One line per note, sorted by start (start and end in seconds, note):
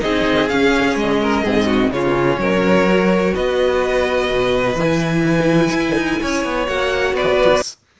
0.00 0.50 C4
0.00 0.48 D#4
0.00 1.21 G#4
0.00 0.48 D#5
0.48 1.44 C#4
0.48 0.95 C#4
0.48 0.96 F5
0.95 1.43 G#3
0.95 1.92 D#5
1.21 1.43 A#4
1.43 1.90 G#2
1.43 1.92 C4
1.43 1.66 G#4
1.66 1.90 F#4
1.90 2.37 C#3
1.90 2.88 C#4
1.90 2.40 F4
1.90 3.34 C#5
2.37 3.32 F#3
2.37 3.33 A#4
2.88 4.77 F#4
3.33 4.30 B3
3.33 6.19 B4
3.33 4.77 D#5
4.30 4.74 B2
4.74 5.69 E3
4.74 6.67 E4
4.74 6.67 G#5
5.71 5.95 E4
5.95 6.19 D#4
6.21 6.44 C#4
6.21 7.15 C#5
6.44 6.67 B3
6.67 7.13 A#3
6.67 7.62 F#4
6.67 7.15 F#5
7.13 7.61 B3
7.13 7.62 B4
7.13 7.62 D5